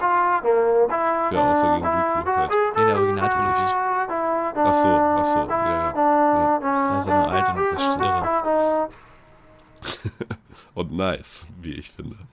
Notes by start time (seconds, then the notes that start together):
0.00 F4
0.42 A#3
0.90 E4
1.34 D4
1.83 E4
2.25 F#4
2.49 G#4
2.75 A4
2.95 G4
3.20 F#4
4.09 E4
4.54 D4
5.49 E4
5.94 D4
6.61 C#4
7.07 D4
7.32 F#4
7.56 G4
7.77 C#4
7.99 F#4
8.23 E4
8.44 D#4